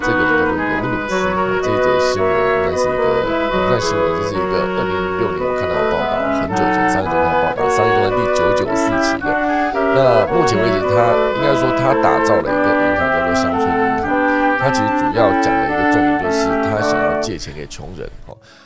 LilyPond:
<<
  \new Staff \with { instrumentName = "flute" } { \time 4/4 \tempo 4 = 111 b'2 cis''4 dis''4 | e''4 dis''4 e''8 dis''8 cis''4~ | cis''2 dis''4 e''4 | fis''4 gis''4 fis''4 d''4 |
e''4 fis''4 e''4 fis''8 e''8 | d''4 e''4 c''4 d''4 | e''4 fis''4 g''4 a''4 | g''4 fis''4 e''4 d''4 | }
  \new Staff \with { instrumentName = "oboe" } { \time 4/4 fis'4 gis'8 b'4 ais'8 b'4 | cis''4 b'2. | ais'2 b'2 | a'4 b'4 cis''4 b'4 |
a'8 g'8 fis'8 gis'8 ais'8 b'8 cis''4 | b'2 a'4 g'4~ | g'4 a'4 g'2 | a'2~ a'8 g'8 fis'4 | }
  \new Staff \with { instrumentName = "clarinet" } { \time 4/4 dis'2 fis'2~ | fis'2 e'8 fis'8 gis'4 | fis'2. b8 cis'8 | dis'4 b4 fis'2 |
e'4 d'4 g'4 fis'4~ | fis'4 e'2 d'4 | c'2 d'4 c'8 d'8 | e'4 d'4 cis'4 a4 | }
  \new Staff \with { instrumentName = "bassoon" } { \time 4/4 b8 ais8 gis4 fis4 b4 | ais4 b8 ais8 gis8 fis8 e4 | fis2 b8 a8 gis4 | fis4 e4 ais4 b4 |
cis'4 d'4 cis'8 b8 ais8 fis8 | b8 a8 gis4 a4 b4 | c'4 a4 b4 c'4 | cis'4 d'4 a4 d4 | }
>>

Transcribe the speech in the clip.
这个人叫做尤努斯哦，这一则新闻应该是一个也不算新闻，这是一个二零零六年我看到的报道，很久以前商业周刊的报道，商业周刊第九九四期的。那目前为止，他应该说他打造了一个银行，叫做乡村银行。他其实主要讲的一个重点就是他想要借钱给穷人，哈，